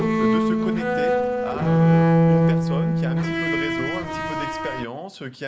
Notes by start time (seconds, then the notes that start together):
0.00 A3
0.78 B3
1.60 E3
3.22 E4
4.03 D#4